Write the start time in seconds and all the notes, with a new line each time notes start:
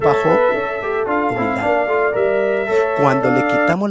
0.00 A3 A4 C#5 E5
0.26 B3 B4
0.52 C#4 A4
0.80 A3 G4
1.06 D4 F4 F5
1.35 C4 E4
1.60 A#3 D4 D5
1.87 A3 F4
2.12 G3 A#4 E5
2.66 A3 A4 C#5
3.21 D4 D5 F5